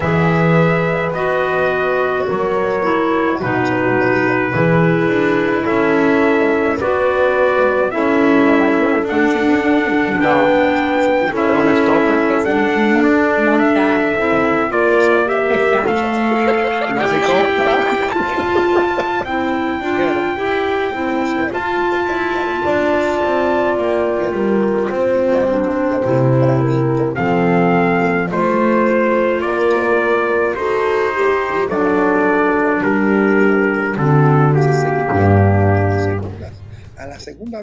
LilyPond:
<<
  \new Staff \with { instrumentName = "trumpet" } { \time 4/4 \tempo 4 = 53 e''4 dis''4 cis''4 b'4~ | b'4 e''4 d''4 e''4 | fis''4 g''4 e''4 fis''8 d''8 | e''4 d''8 e''8 f''4 g''4 |
a''4 g''2 a''4~ | a''4 g''2. | f''4 c''4 d''4 c''4 | d''4 ais'4 a'8 g'4. | }
  \new Staff \with { instrumentName = "horn" } { \time 4/4 b'2 ais'4 fis'4 | gis'4 a'4 b'4 a'4~ | a'4 b'4 a'2~ | a'4 ais'4 c''2~ |
c''1 | d''4. ais'8 c''4. ais'8 | a'4 c''4 ais'4 a'8 g'8 | a'4 g'4 fis'4 d'4 | }
  \new Staff \with { instrumentName = "clarinet" } { \time 4/4 gis'4 fis'4. e'8 dis'4 | e'2 fis'4 e'4 | d'2 e'4 d'4~ | d'8 e'8 f'8 g'8 a'4 g'4 |
f'4 e'8 f'8 g'8 e'8 f'4~ | f'2~ f'8 d'8 e'4 | c'4 f'2 fis'8 g'8 | d'2 c'8 ais4. | }
  \new Staff \with { instrumentName = "double bass" } { \time 4/4 e4 b4 fis4 b,4 | e8 d'8 cis'4 b4 cis'4 | d'4 b4 cis'4 d'4~ | d'8 c'8 ais4 a4 e'4 |
f'4 c'8 d'8 e'8 c'8 f'8 e'8 | d'8 c'8 ais8 g8 c'4 c4 | f4 a4 ais4 dis'4 | fis4 g4 d4 g,4 | }
>>